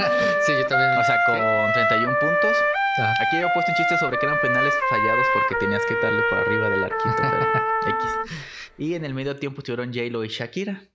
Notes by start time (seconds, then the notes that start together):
0.00 D5
0.71 F5
1.38 E5
2.06 D5
2.73 G5
3.42 F5
4.12 D5
4.81 C5
5.52 A#4
6.90 A4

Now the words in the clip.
Sí, yo también. O sea, con 31 puntos. Ajá. Aquí había puesto un chiste sobre que eran penales fallados porque tenías que darle por arriba del arquito, pero X. Y en el medio tiempo estuvieron J-Lo y Shakira.